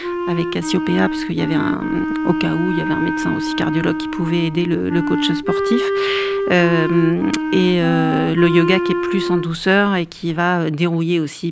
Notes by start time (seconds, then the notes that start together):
0.00 F4
0.57 D#4
1.34 D4
1.77 D#4
4.86 D4
5.43 G4
6.56 F4
7.17 D#4
7.78 C4
8.33 F4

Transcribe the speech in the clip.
avec Cassiopeia, parce qu'il y avait un, au cas où, il y avait un médecin aussi cardiologue qui pouvait aider le, coach sportif. Euh, et euh, le yoga qui est plus en douceur et qui va dérouiller aussi,